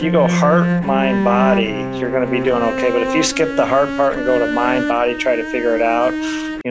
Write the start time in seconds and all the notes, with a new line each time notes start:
0.00 F3
0.84 G3
1.64 C3
2.48 C4
3.30 C#4
4.14 D4
4.96 D#4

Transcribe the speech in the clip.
you go heart, mind, body, you're going to be doing okay. But if you skip the heart part and go to mind, body, try to figure it out, you